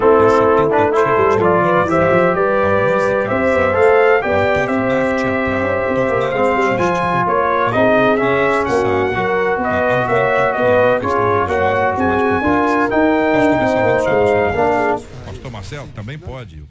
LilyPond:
<<
  \new Staff \with { instrumentName = "trumpet" } { \time 4/4 \tempo 4 = 128 a'4. b'8 c''4 d''4 | e''4 d''2 e''4 | f''4 g''4 e''2~ | e''4. f''4 gis''4 cis''8~ |
cis''8 dis''4 e''4 fis''4.~ | fis''8 dis''4 e''4 dis''4 cis''8~ | cis''8 fis''4 gis''2 g''8~ | g''2 f''2 | }
  \new Staff \with { instrumentName = "horn" } { \time 4/4 e'2 a'4. b'8 | c''4 b'2 c''4~ | c''4 d''4 c''2~ | c''2.~ c''8 cis''8~ |
cis''8 gis'2 fis'4 ais'8~ | ais'8 b'4 cis''4 b'4 gis'8~ | gis'8 cis''4 gis'4 ais'4.~ | ais'4 c''2 ais'8 gis'8 | }
  \new Staff \with { instrumentName = "trombone" } { \time 4/4 c'4. d'8 e'4 f'4 | g'1 | a'4 g'2.~ | g'4. c'4 f'4.~ |
f'8 dis'4 cis'2 fis'8~ | fis'2.~ fis'8 f'8~ | f'8 fis'2 f'4 dis'8~ | dis'2. d'4 | }
  \new Staff \with { instrumentName = "tuba" } { \time 4/4 a2~ a8 g8 f4 | e8 f8 g2 c'8 b8 | a4 b4 c'2 | cis'8 c'8 ais8 gis8 g8 f4 ais8~ |
ais8 c'4 cis'4 ais4 fis8~ | fis8 b4 ais4 b4 cis'8~ | cis'8 ais4 c'4 d'4 dis'8~ | dis'8 d'8 c'8 ais8 gis4 ais4 | }
>>